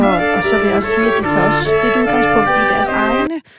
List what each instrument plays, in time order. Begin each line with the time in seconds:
0.00 tuba D4, cello F4, oboe E5, flute F5
0.18 cello A4, oboe D5
0.40 tuba G3, cello A#4, flute E5
0.62 cello E4
0.82 tuba A3, cello A4, oboe C#5
1.03 cello G4
1.21 tuba D3, cello F4, oboe A4, flute D5
1.63 tuba A3, cello A4, oboe C#5, flute E5
2.04 tuba D4, oboe D5, flute F5
2.43 tuba B3, cello G4, flute G5
2.85 tuba C4, oboe C5, flute D#5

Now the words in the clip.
Og, og så vil jeg også sige, at det tager også lidt udgangspunkt i deres egne